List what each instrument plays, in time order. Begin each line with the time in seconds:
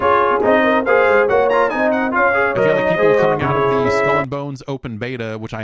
0.00 tuba C#4, trombone F4, horn G#4, trumpet C#5
0.42 tuba C4, trombone D#4, trumpet D#5
0.63 horn A#4
0.85 tuba A#3, trombone G#4, horn C5, trumpet F5
1.07 tuba G#3
1.26 tuba A#3, trombone F#4, horn C#5, trumpet F#5
1.49 trombone F4, trumpet A#5
1.69 tuba C4, trombone D#4, horn D#5, trumpet G#5
1.91 trumpet F#5
2.11 tuba C#4, trombone F4, horn C#5, trumpet F5
2.34 trombone G#4
2.54 tuba F#3, trombone A#4, trumpet D#5
2.76 trombone D#4
2.95 tuba G#3, trombone G#4, horn C5
3.18 trombone F#4
3.36 tuba C#3, horn G#4, trumpet C#5
3.42 trombone E4
3.82 tuba C#4, trumpet E5